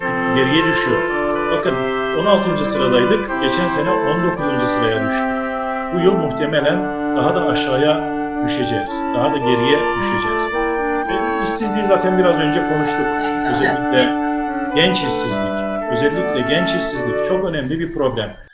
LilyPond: <<
  \new Staff \with { instrumentName = "flute" } { \time 4/4 \tempo 4 = 110 c''2 d''4 e''4 | d''2 c''2 | d''4 e''2. | fis''2.~ fis''8. g''16~ |
g''16 a''2 ais''8 a''8 g''8.~ | g''4~ g''16 fis''2~ fis''8.~ | fis''1 | e''4. d''8 e''4 d''4 | }
  \new Staff \with { instrumentName = "oboe" } { \time 4/4 a'2~ a'8 b'8 c''4~ | c''4 b'4 g'4 a'4 | g'2. a'4~ | a'1~ |
a'4~ a'16 d''2~ d''8.~ | d''16 cis''4 a'2~ a'8.~ | a'2. b'4~ | b'4 a'2. | }
  \new Staff \with { instrumentName = "clarinet" } { \time 4/4 c'4 f'2 g'4~ | g'8 f'16 e'16 f'4 e'2 | d'4 c'2. | d'1~ |
d'16 e'4 f'2 e'8 d'16~ | d'16 e'4 d'2~ d'8.~ | d'1~ | d'4. cis'16 b16 cis'4 fis'4 | }
  \new Staff \with { instrumentName = "bassoon" } { \time 4/4 f4. e8 d4 c4 | g2 c4 a4 | b4 c'2 a4 | d2.~ d16 d'8.~ |
d'16 cis'4 ais4 g8 a8 ais8.~ | ais16 a4 d2~ d8.~ | d4 d'4. cis'8 b8 a8 | g4 a2 d4 | }
>>